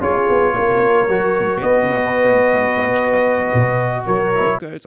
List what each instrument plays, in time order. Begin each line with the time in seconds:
0.00 tuba C#4, trombone F4, horn G#4, trumpet C#5
0.29 tuba B3
0.56 tuba A#3, horn A#4
1.07 tuba F#3, trombone F#4
1.61 tuba B3, horn B4, trumpet D#5
3.53 tuba B2
4.05 tuba F#3, horn A#4, trumpet C#5
4.34 trombone E4